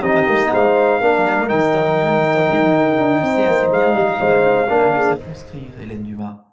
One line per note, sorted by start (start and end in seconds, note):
0.00 0.26 C4
0.00 1.01 D#4
0.00 0.49 G4
0.00 0.51 D#5
0.26 0.51 A#3
0.51 1.00 G#3
0.51 1.00 C5
0.51 1.48 F5
1.00 1.49 A#3
1.00 1.47 D4
1.00 3.21 A#4
1.47 2.48 D#3
1.47 4.67 D#4
1.47 3.70 G5
2.49 2.98 D#4
2.98 3.22 D4
3.22 3.46 C4
3.22 3.96 C5
3.47 3.70 A#3
3.70 3.93 G#3
3.70 5.19 F5
3.93 4.18 G3
3.93 4.20 D#5
4.20 4.68 G#3
4.20 4.69 C5
4.68 5.17 A#3
4.68 5.18 D4
4.68 4.94 A#4
4.95 5.19 G#4